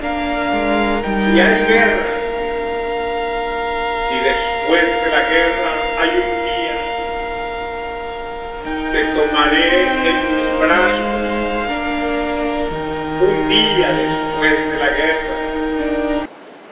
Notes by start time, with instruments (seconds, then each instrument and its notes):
0.00 cello A#3, viola D4, violin A#4 F5
0.51 cello G#3
1.02 cello G3, viola D#4, violin G5
1.56 cello G#3
2.04 cello A#3, viola D4, violin F5
8.64 viola D#4, cello D#4, violin G5
9.18 cello D4
9.66 cello C4, violin C5
10.18 cello A#3
10.69 cello G#3, violin F5
11.66 cello A#3, viola D4, violin A#4
12.70 cello D#3, viola D#4, violin G5
14.76 cello D#4
15.78 viola D4